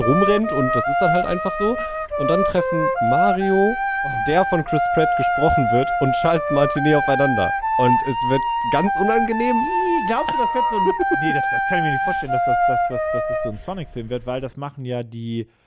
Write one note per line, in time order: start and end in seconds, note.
0.00 0.41 D5
0.42 0.83 D#5
0.83 1.23 F5
1.23 2.08 D#5
2.10 2.52 D5
2.55 2.95 C5
2.95 3.37 F5
3.39 4.65 G5
4.65 6.34 F5
6.34 6.75 D5
6.75 7.60 G5
7.61 8.02 A5
8.02 8.85 A#5
8.85 9.28 G5
9.30 10.14 A5
10.14 10.98 A#5
10.98 12.25 G5
12.27 12.90 F5
12.90 13.53 D#5